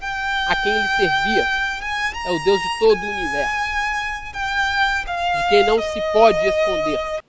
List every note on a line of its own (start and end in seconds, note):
0.00 1.81 G5
1.81 2.14 G#5
2.14 2.86 A#5
2.88 4.32 G#5
4.32 5.05 G5
5.07 5.77 F5
5.77 7.20 D#5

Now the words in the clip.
a quem ele servia, é o Deus de todo o universo, de quem não se pode esconder.